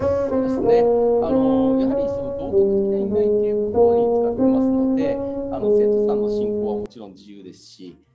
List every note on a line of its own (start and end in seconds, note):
0.00 0.30 C#4
0.30 0.61 C4
0.63 1.26 A#3
1.28 1.89 C4
1.89 2.51 C#4
2.51 3.10 G3
3.10 3.72 G#3
3.74 4.36 A#3
4.38 4.99 C4
4.99 5.59 C#4
5.59 6.84 G#3